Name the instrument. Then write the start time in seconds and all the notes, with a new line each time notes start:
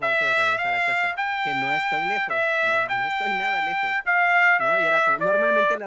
trumpet
0.01 E5
0.57 F5
1.17 G5
2.29 E5
2.88 G5
4.05 F5
4.59 E5
5.19 D5